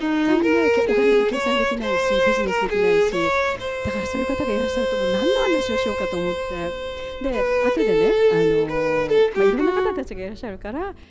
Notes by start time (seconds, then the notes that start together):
0.00 D#4
0.42 A#4
0.87 G#4
1.32 C#5
1.82 C5
2.46 A#4
2.70 G#4
3.11 C#5
3.59 C5
7.32 B4
7.77 A4
8.69 B4
9.08 A4
9.34 G4
9.59 F#4